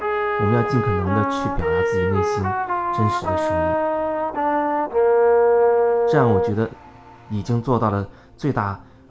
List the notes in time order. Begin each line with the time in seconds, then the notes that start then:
0.00 G#4
1.05 C#4
1.61 A#4
2.14 G#4
2.43 F#4
2.68 F4
3.24 D#4
4.35 D4
4.90 A#3